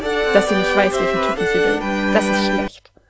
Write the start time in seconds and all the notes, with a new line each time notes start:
0.00 D4 A4 D5 F#5
0.25 C4
0.45 B3 G4 G5
0.90 C4 C5 E5
1.14 B4
1.35 D4 A4 F#5
1.80 G3 B4 G5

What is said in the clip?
dass sie nicht weiß, welchen Typen sie will. Das ist schlecht.